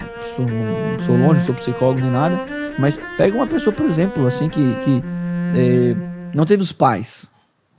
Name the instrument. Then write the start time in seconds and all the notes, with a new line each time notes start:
cello
0.00 A#3
0.49 A3
0.98 F3
1.47 A#3
2.00 C4
2.48 D4
2.72 D#4
3.01 F4
3.28 D#4
3.50 D4
3.75 C4
4.00 B3
4.50 C4
5.01 F3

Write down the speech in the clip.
sou, não sou longe, sou psicólogo nem nada, mas pega uma pessoa, por exemplo, assim, que, que é, não teve os pais.